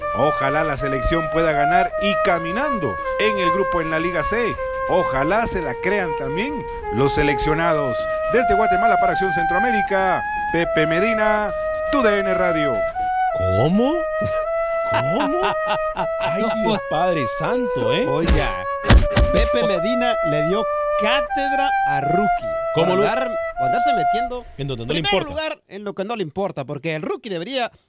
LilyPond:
\new Staff \with { instrumentName = "flute" } { \time 4/4 \tempo 4 = 79 d''4 dis''4 f''8 dis''8 cis''4 | c''4 cis''4 c''4 ais'4~ | ais'4 gis'4 dis''4 f''4 | g''4 gis''4 e''4 dis''4 |
e''4 fis''8 e''8 dis''4 e''4 | dis''4 e''4 cis''4 b'4 | cis''4 d''4 e''4 d''4 | g''4 f''8 e''4. f''4 | }